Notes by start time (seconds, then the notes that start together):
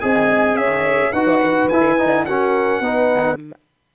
0.00 C4 G#4 D#5 G#5
0.55 C#4 C#5 E5
1.11 D#4 F#4 B4 F#5
1.68 E4 G#5
1.98 D#4
2.25 C#4 F#4 A#4 F#5
2.80 B3 D#4 B4